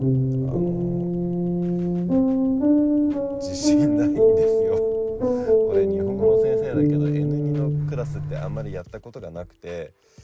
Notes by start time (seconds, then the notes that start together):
0.00 C3
0.54 F3
2.09 C4
2.60 D4
3.12 C#4
3.62 D4
4.16 A3
5.20 B3
5.45 A3
5.71 G3
6.19 A3
6.73 D3